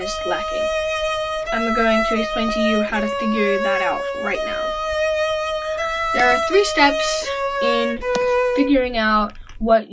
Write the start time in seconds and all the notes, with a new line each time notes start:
0.00 D#5
1.46 E5
2.15 D#5
2.93 C#5
4.33 D#5
5.77 E5
6.50 D#5
7.24 C#5
8.01 B4